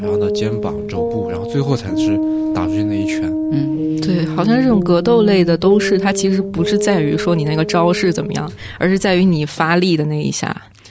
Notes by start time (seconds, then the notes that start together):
0.00 G#3
0.93 A#3
1.87 D#4
3.75 D#3
4.69 F3
5.61 G3
6.56 G#3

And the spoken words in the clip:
然后到肩膀、肘部，然后最后才是打出去那一拳。嗯，对，好像这种格斗类的都是它其实不是在于说你那个招式怎么样，而是在于你发力的那一下。